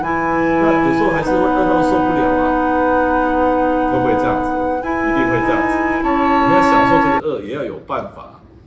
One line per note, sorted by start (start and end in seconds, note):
0.00 1.20 E3
0.00 1.18 E4
0.00 6.01 B4
0.00 1.23 G#5
1.18 4.78 D#4
1.24 4.82 B3
1.24 4.82 F#5
4.82 5.41 E4
4.82 7.20 E4
4.82 6.02 G#5
5.41 6.00 D#4
6.03 7.20 C#4
6.03 7.20 C#5
6.03 7.20 A5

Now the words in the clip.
那有时候还是会饿到受不了啊，会不会这样子？一定会这样子。我们要享受这个饿，也要有办法。